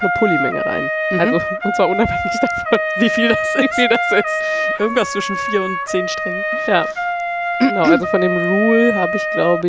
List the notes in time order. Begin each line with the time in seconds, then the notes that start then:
0.00 F5
0.52 D#5
1.61 F5
2.65 D#5
3.71 F5
4.24 D#5
4.79 C#5
5.86 D#5
6.95 F5
8.02 D#5